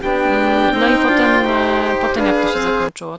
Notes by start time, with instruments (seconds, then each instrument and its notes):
0.00 bassoon B3, cello D4, flute G4, oboe G5
0.71 bassoon C4, cello D#4, flute C5
1.05 bassoon D4, cello F4
1.42 bassoon D#4, cello G4
2.16 bassoon D4, cello G#4, flute B4, oboe F5
2.52 bassoon C4, flute C5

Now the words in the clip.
Mm, no i potem, e, potem jak to się zakończyło?